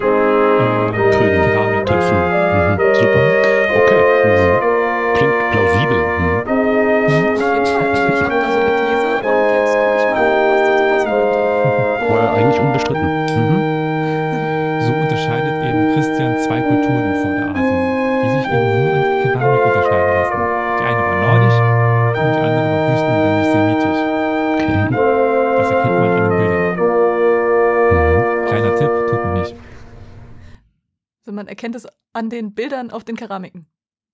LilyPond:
<<
  \new Staff \with { instrumentName = "trumpet" } { \time 4/4 \tempo 4 = 65 gis'4 dis''4 f''4 dis''4~ | dis''4 d''2 dis''4 | f''4 g''4 gis''4 g''4 | f''2 g''2~ |
g''2. gis''4 | g''4 f''8 dis''8 d''2 | g''2. f''4~ | f''8 dis''8 d''2. | }
  \new Staff \with { instrumentName = "horn" } { \time 4/4 dis'4 ais'4 c''8 d''8 cis''4 | c''4 ais'2 gis'4~ | gis'4 ais'4 c''4 g'4 | c''4 ais'2.~ |
ais'2. c''4 | g'4 c''4 ais'2~ | ais'2. c''4 | a'4 f'2. | }
  \new Staff \with { instrumentName = "trombone" } { \time 4/4 c'4 dis'4 gis'4 ais'4 | f'2. dis'4 | cis'2 dis'2~ | dis'4 d'4 dis'2~ |
dis'1~ | dis'4 f'2. | dis'2. c'4~ | c'4 ais2. | }
  \new Staff \with { instrumentName = "tuba" } { \time 4/4 gis4 g4 f4 g4 | a4 ais2 c'4 | cis'4 ais4 gis4 ais4 | gis4 ais4 dis2~ |
dis4 dis'4 d'4 c'4 | ais4 a4 ais4 ais,4 | dis4 dis'2 a4 | f4 ais2. | }
>>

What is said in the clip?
ähm, Krügen, Keramiken Töpfen. Mhm. Mhm. Super. Mhm. Okay. Ja. Ja. Klingt plausibel. Mhm. mhm. Auf jeden Fall. Also ich habe da so eine These und jetzt gucke ich mal, was dazu passen könnte. War ja eigentlich unbestritten. So unterscheidet eben Christian zwei Kulturen in Vorderasien, die sich eben nur an der Keramik unterscheiden lassen. Die eine war nordisch und die andere war wüstenländisch-semitisch. Okay. Das erkennt man an den Bildern. Mhm. Kleiner Tipp, tut man nicht. Also man erkennt es an den Bildern auf den Keramiken.